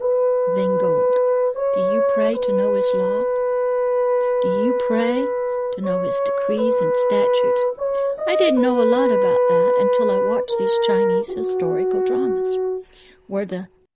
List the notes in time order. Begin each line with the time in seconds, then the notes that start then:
0.00 B4
1.55 C#5
2.33 B4
5.82 C#5
6.57 B4
7.77 C#5
8.18 D#5
8.56 B4
10.48 A#4
11.28 F#4